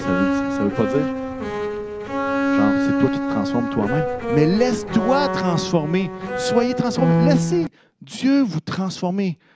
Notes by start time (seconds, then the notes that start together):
0.00 C#4
0.70 C4
1.40 G#3
2.07 C#4
3.85 B3
4.21 A#3
4.54 G#3
4.89 F#3
6.27 B3
6.96 E3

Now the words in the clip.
Ça ne ça veut pas dire, genre, c'est toi qui te transformes toi-même, mais laisse-toi transformer. Soyez transformés. Laissez Dieu vous transformer.